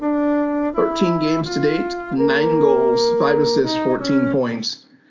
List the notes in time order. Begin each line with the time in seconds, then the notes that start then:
0.00 D4
0.73 E4
1.44 F4
2.17 A#3
3.63 D#4
3.98 C#4